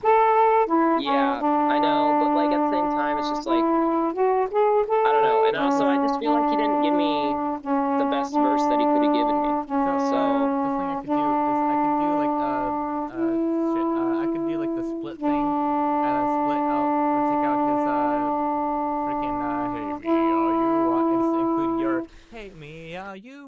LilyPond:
\new Staff \with { instrumentName = "saxophone" } { \time 4/4 \tempo 4 = 87 a'4 e'8 cis'8 d'2~ | d'4 e'4 fis'8 gis'8 a'4 | cis'4 d'2 cis'4 | d'2 cis'2 |
d'2. e'4~ | e'2 d'2~ | d'1~ | d'4 e'2. | }